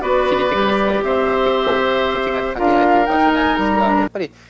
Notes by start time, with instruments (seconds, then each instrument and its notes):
0.00 bassoon B3, clarinet F#4, oboe B4, flute D5
0.53 bassoon G3, clarinet G4
1.02 bassoon C4, oboe C5, flute E5
2.55 bassoon D4, clarinet F4, oboe A#4, flute F5
3.05 clarinet D#4, bassoon D#4, flute G5
3.34 flute G#5
3.55 bassoon G3, flute A#5
3.84 clarinet D4